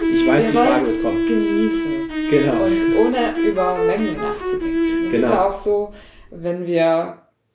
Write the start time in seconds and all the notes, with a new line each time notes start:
0.00 E4
0.40 D#4
0.86 E4
2.09 D#4
2.50 E4
3.13 D#4
3.35 E4
3.56 G#4
3.76 A4
3.98 D#4
4.17 G#4
4.40 F#4
4.60 E4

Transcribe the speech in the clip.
ich weiß, Wir die Frage wird kommen. Genießen. Genau. Und ohne über Mengen nachzudenken. Das genau. ist ja auch so, wenn wir